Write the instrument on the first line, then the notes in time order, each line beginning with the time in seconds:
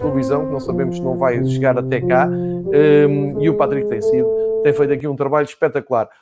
tuba
0.00 C4
0.67 F3
1.34 C3
2.00 F3
2.64 G3
3.33 G#3
4.00 A3